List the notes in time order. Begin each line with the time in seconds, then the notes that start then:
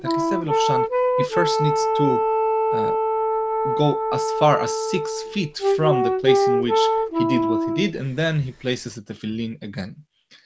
0.00 E4
0.46 A4
0.88 B4
1.29 A4
5.58 G4
5.78 F#4
6.21 G4
6.65 A4
7.08 E4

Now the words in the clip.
he first needs to uh, go as far as six feet from the place in which he did what he did, and then he places the tefillin again.